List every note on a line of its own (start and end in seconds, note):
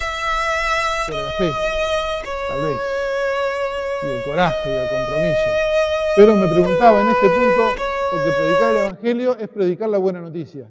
0.00 1.11 E5
1.11 2.22 D#5
2.24 4.45 C#5
4.45 6.65 D#5
6.65 7.76 B4
7.77 8.88 C#5